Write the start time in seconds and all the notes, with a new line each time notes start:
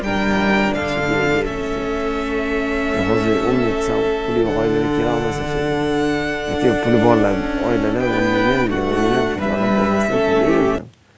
0.00 G3 D4 A#4 G5
0.73 D3 A4 F5
1.44 A3 C#4 E5
4.44 D3 D4 F#5
6.55 D4
7.31 C#4
7.96 B3 B4 G5
8.67 A3 F#4 F#5
9.37 G3 B4 E5
10.10 A3 C#4 A4
10.47 G4